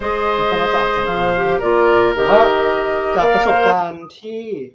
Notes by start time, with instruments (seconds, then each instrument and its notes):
0.00 bassoon G#3, clarinet G#4, oboe C5, flute D#5
1.05 bassoon F3, flute F5
1.36 clarinet G4
1.58 bassoon A#3, clarinet F4, oboe A#4, flute D5
2.14 bassoon D#3, clarinet G4, flute D#5
3.18 bassoon A#3, clarinet A#4, oboe D5, flute F5
3.48 oboe C5